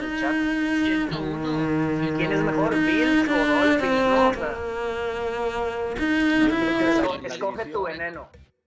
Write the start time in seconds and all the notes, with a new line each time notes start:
0.00 D#4
1.10 D#3
2.72 D#4
3.26 D4
3.79 C4
4.34 A#3
5.99 D#4
6.50 E4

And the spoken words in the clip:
en el chat. 101. 101, ¿Quién es mejor, Bills o Dolphins, no? O sea, no, yo creo no, que de la, esco- la escoge tu veneno.